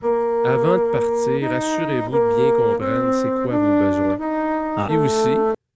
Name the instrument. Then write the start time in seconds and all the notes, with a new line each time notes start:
bassoon
0.02 A#3
1.40 D#4
2.11 A#3
2.79 C4
3.50 D4
4.19 D#4
4.87 A3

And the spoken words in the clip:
avant de partir, assurez-vous de bien comprendre c'est quoi vos besoins. Ah. Et aussi,